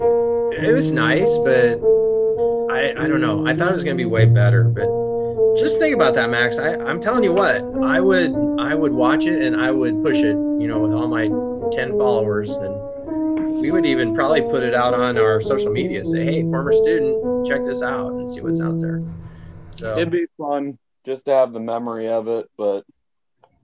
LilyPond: \new Staff \with { instrumentName = "tuba" } { \time 4/4 \tempo 4 = 101 ais4 dis4 ais4 a4 | ais4 dis4 f4 ais,4 | ais4 a4 ais2 | b4 c'4 d'4 dis'4~ |
dis'4 d'4 dis'4 b8 ais8 | gis4 cis'4 dis'4 e'4 | ais4 b8 a8 gis8 fis8 e4 | a4 b2 e4 | }